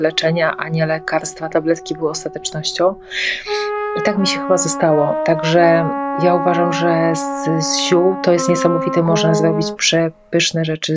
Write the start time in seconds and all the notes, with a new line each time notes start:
0.00 F#4
3.46 G#4
4.17 C#4
4.87 D#4
5.56 C#4
8.34 C4
9.07 G#3